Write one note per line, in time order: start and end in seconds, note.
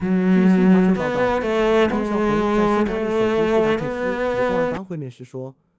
0.00 0.95 F#3
0.95 1.42 B3
1.42 1.89 A3
1.91 2.86 G#3
2.87 3.78 A3
3.78 4.74 B3